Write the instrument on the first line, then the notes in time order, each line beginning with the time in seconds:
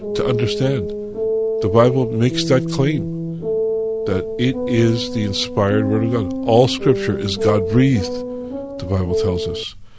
tuba
0.00 G#3
1.14 A3
2.27 E3
3.42 A3
4.53 B3
5.69 C4
6.79 G3
7.36 A3
7.95 B3
8.50 C#4
9.06 A3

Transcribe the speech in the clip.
to understand. The Bible makes that claim that it is the inspired Word of God. All Scripture is God breathed, the Bible tells us.